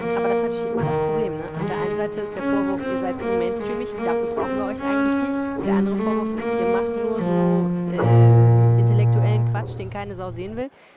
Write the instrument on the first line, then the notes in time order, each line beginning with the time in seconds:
double bass
0.00 A#3
0.80 D#3
1.60 G#3
2.38 C#4
2.79 C4
3.20 A#3
3.59 G#3
3.98 A#3
4.41 C4
4.78 C#4
5.62 G3
5.99 A3
6.39 A#3
7.19 F3
8.01 A#2